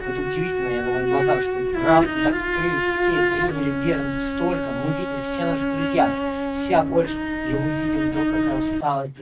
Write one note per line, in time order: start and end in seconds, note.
0.00 1.74 F#4
1.74 2.04 E4
2.05 2.32 D#4
2.32 3.49 F4
3.50 7.03 C#4
7.05 8.81 D#4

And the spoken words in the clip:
Это удивительно, я на моих глазах, что раз вы так открылись все, приняли беженцев столько, мы видели все наши друзья, вся Польша, и мы видим вдруг, какая усталость